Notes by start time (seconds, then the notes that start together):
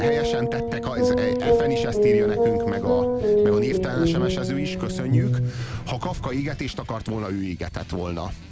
0.00 A#3
0.96 B3
1.45 A#3
1.93 G#3
2.36 A#3
2.85 B3
3.21 G#3
3.70 F#3
3.95 E3
4.16 F#3
5.09 B2